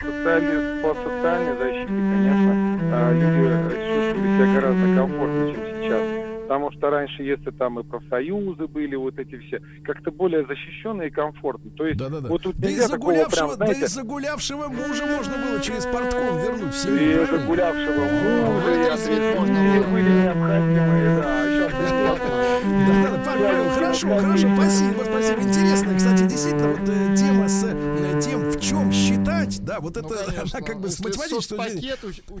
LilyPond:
\new Staff \with { instrumentName = "cello" } { \time 4/4 \tempo 4 = 65 d'4 b4 g4 e4 | a8 g8 fis8 d8 a4 d4~ | d1~ | d1 |
d'8 cis'8 b4 cis'4 d'4 | b8 a8 g8 fis8 e4 d'8 c'8 | b8 g8 c'4 g4 a8 g8 | fis8 d8 g4 d4 g,4 | }